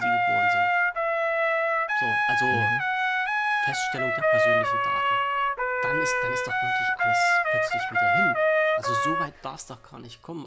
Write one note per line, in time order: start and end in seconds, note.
0.00 0.93 F5
0.95 1.88 E5
1.88 2.79 G#5
2.79 3.26 F#5
3.26 3.72 G#5
3.72 3.95 F#5
3.97 4.20 E5
4.21 4.63 D#5
4.63 5.56 C#5
5.57 6.48 B4
6.48 6.95 F#5
6.99 7.44 F5
7.44 7.67 D#5
7.70 7.79 F5
7.79 7.90 F#5
7.94 8.34 F5
8.34 8.81 D#5
8.83 9.30 C#5